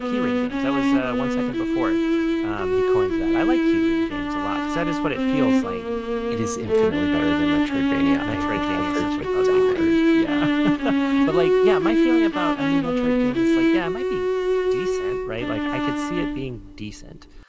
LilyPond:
\new Staff \with { instrumentName = "viola" } { \time 4/4 \tempo 4 = 117 b4 cis'4 b4 e'4~ | e'4 fis'4 e'2 | d'2 c'4 ais4~ | ais4 a8 d'4. cis'4 |
d'2 fis'4 e'4 | d'4 cis'4 fis'4 e'4 | d'8 cis'8 b4 e'4 fis'4~ | fis'2 d'2 | }